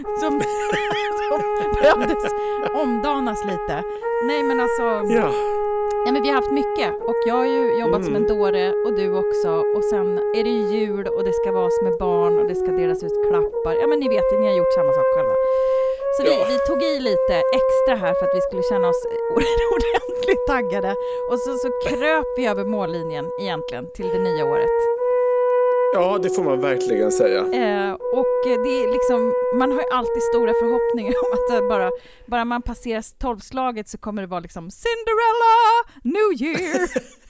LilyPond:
\new Staff \with { instrumentName = "horn" } { \time 4/4 \tempo 4 = 60 gis'1 | ais'4 gis'2 ais'4 | gis'2. ais'4 | gis'8 fis'8 gis'8 ais'8 c''2 |
cis''4 c''4 cis''8 b'8 ais'4 | b'1 | ais'4 b'4 fis'2 | b'2 ais'4 b'4 | }